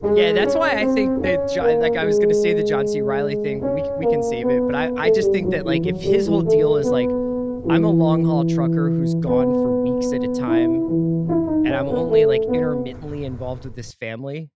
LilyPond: \new Staff \with { instrumentName = "tuba" } { \time 4/4 \tempo 4 = 149 gis4 cis'4 c'4 cis'4 | ais4 gis2.~ | gis4 cis'4 ais4 b4~ | b8 a8 g8 fis8 e8 fis8 g8 e8 |
a4 b2 e4~ | e2. b4~ | b2 e'4 e4 | e'8 dis'8 cis'8 b8 a4 b4 | }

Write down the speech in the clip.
Yeah, that's why I think the like I was to say the John C. Reilly thing, but we we can save it. But I I just think that like if his whole deal is like I'm a long haul trucker who's gone for weeks at a time, and I'm only like intermittently involved with this family,